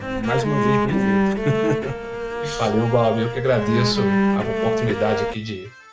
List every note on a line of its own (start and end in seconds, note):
0.01 0.24 C4
0.24 0.43 A#3
0.43 0.88 G#3
0.91 1.36 G3
1.36 1.82 A3
1.85 3.55 A#3
3.55 3.94 G#3
3.94 4.40 G3
4.43 4.89 A3
4.91 5.34 A#3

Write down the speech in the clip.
Mais uma vez, bem-vindo. Valeu, Bob. Eu que agradeço a oportunidade aqui de